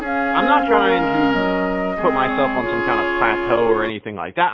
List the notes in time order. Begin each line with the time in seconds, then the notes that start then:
0.00 C#4 G#4 F5
0.37 C4
0.65 A#3 A#4
1.00 G#3
1.33 F#3 D#5
1.97 G#3 C4 G#4
2.29 C#5
2.62 C#3 F4